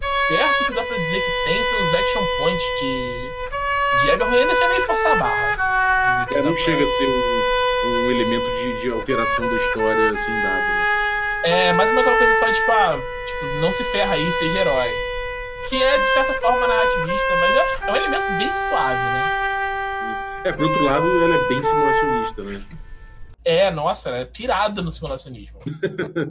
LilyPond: \new Staff \with { instrumentName = "oboe" } { \time 4/4 \tempo 4 = 86 cis''4 b'2.~ | b'4 cis''4 b'4 a'8 gis'8 | fis'4 b'2.~ | b'4 cis''8 b'8 a'8 gis'4.~ |
gis'8 a'2 b'4.~ | b'2~ b'8 c''4 b'8~ | b'8 c''4 g'2~ g'8~ | g'4. c''8 b'4 a'4 | }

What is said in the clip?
perto que dá para dizer que tem são os action points de, de Eberron, ainda assim é meio forçar a barra. Dizer que é, não pra... chega a ser um, um elemento de, de alteração da história sem dado, né? É, mas é aquela coisa só, tipo, ah, tipo, não se ferra aí, seja herói que é, de certa forma, narrativista, mas é, é um elemento bem suave, né? É, por outro lado, ela é bem simulacionista, né? É, nossa, ela é pirada no simulacionismo.